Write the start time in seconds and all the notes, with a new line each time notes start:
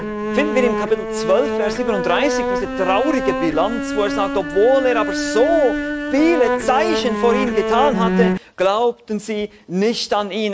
0.00 G#3
0.87 A3
1.76 B3
2.62 C4
3.52 C#4
4.40 D4
6.16 B3
6.62 A3
7.03 G#3
7.49 A3
7.92 F#3